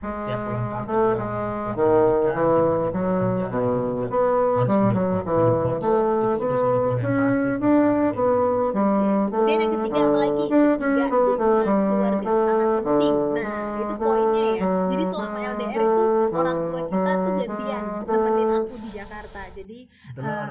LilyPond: \new Staff \with { instrumentName = "bassoon" } { \time 4/4 \tempo 4 = 103 gis4. a8 gis4 dis4 | e4 fis4 b,4 b4 | g8 fis8 e4 a4 b4 | cis'4 d'4 b4 g4 |
a4 d4 d'8 cis'8 b8 a8 | g4 a4 d4 gis4 | a4 fis4 gis4 a4 | e4 fis4 gis4 a4 | }